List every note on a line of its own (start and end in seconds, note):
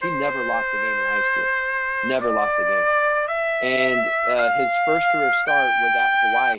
0.01 2.19 C5
2.20 3.27 D5
3.27 4.36 E5
4.37 5.46 F5
5.46 6.55 G5